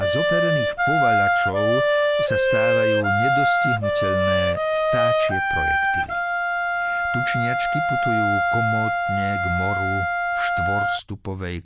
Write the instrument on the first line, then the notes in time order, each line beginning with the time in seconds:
clarinet
0.00 D5
0.76 F5
1.53 D5
2.28 C5
3.02 F5
3.81 D5
4.55 D#5
5.30 G5
6.08 F5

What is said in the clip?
z operených povaľačov sa stávajú nedostihnutelné vtáčie projektily. Tučniačky putujú komótne k moru v štvorstupovej